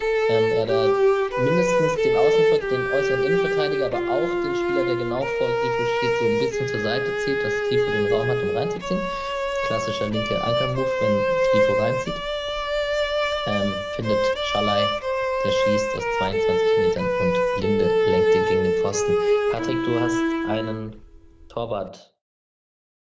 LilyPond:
\new Staff \with { instrumentName = "violin" } { \time 4/4 \tempo 4 = 92 a'4 g'4 b'4 a'4 | g'2 f'2 | ais'2 gis'2~ | gis'4. cis''2 d''8~ |
d''8 c''2 d''4.~ | d''4. c''8 d''4 c''4~ | c''8 ais'8 a'4 b'4 a'4~ | a'4 gis'4 e'2 | }